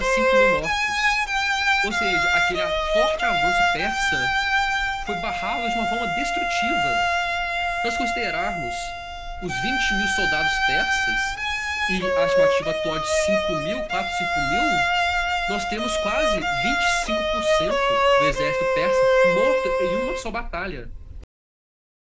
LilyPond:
\new Staff \with { instrumentName = "violin" } { \time 4/4 \tempo 4 = 95 c''4 gis''4 g''4 f''4 | dis''4 f''4 g''2 | f''1~ | f''2. g''4~ |
g''2 gis''4 cis''4 | dis''2 f''2~ | f''4 dis''4 f''4 dis''4 | cis''4 c''2. | }